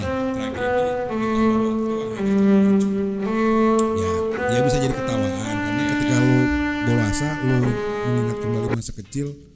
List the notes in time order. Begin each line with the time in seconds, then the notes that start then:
0.00 C4
0.56 B3
1.09 A3
2.16 G3
3.26 A3
4.37 B3
4.92 C4
5.44 D4
7.64 G#3